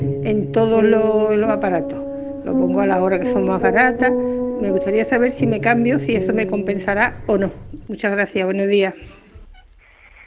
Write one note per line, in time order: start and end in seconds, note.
0.00 0.72 C#3
0.72 1.44 G#3
1.44 2.51 C#4
2.51 2.87 C4
2.87 3.22 C#4
3.22 3.58 B3
3.61 3.97 A#3
3.98 4.66 B3
4.66 5.39 C#4
5.39 6.11 C#3
6.13 6.86 F#3